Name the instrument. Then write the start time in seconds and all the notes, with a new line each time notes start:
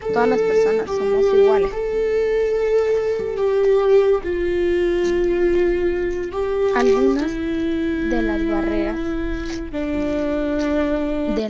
viola
0.01 A4
0.86 G4
1.71 A4
3.36 G4
4.23 F4
6.31 G4
7.19 E4
9.72 D4